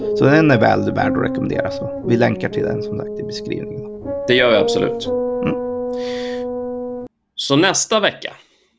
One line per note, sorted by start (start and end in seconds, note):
0.00 0.48 G#3
0.48 0.98 C#4
0.99 1.50 C4
1.52 2.02 C#4
2.04 2.50 F#3
2.50 4.01 G#3
4.04 4.53 C#4
4.53 5.04 A#3
5.04 7.06 B3